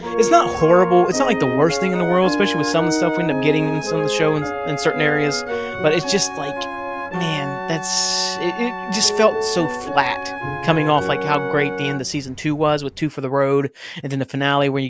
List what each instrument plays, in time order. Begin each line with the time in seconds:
0.00 tuba A#3, trombone A#3, horn F4, trumpet C#5
0.56 trombone F4, horn A#4
1.10 tuba C4, trombone D#4, horn G#4, trumpet D#5
1.67 trombone C#4, tuba C#4, trumpet F5
1.92 trombone D#4, trumpet F#5
2.21 tuba D4, trombone F4, horn A#4, trumpet G#5
2.75 trombone D#4, tuba D#4, trumpet F#5
3.28 tuba C4, horn G#4, trumpet G#5
3.82 tuba G#3, trombone G#4, horn C5
4.37 tuba C#4, horn C#5, trumpet F5
4.93 tuba B3
5.46 tuba A#3, trombone F#4, trumpet F#5
5.77 tuba F#3
6.02 tuba C#4, trumpet G#5
6.55 trombone F4
7.10 tuba F#3, trombone F#4, trumpet A5
9.02 tuba G#3
9.31 tuba A3
9.56 tuba B3
9.85 tuba C#4, trumpet G#5
10.40 tuba C#3, trombone F4
10.68 horn B4
10.93 tuba F#3, trombone C#4, horn A#4, trumpet F#5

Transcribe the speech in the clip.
It's not horrible. It's not like the worst thing in the world, especially with some of the stuff we end up getting in some of the show in, in certain areas. But it's just like, man, that's it, it just felt so flat coming off like how great the end of season two was with two for the road, and then the finale where you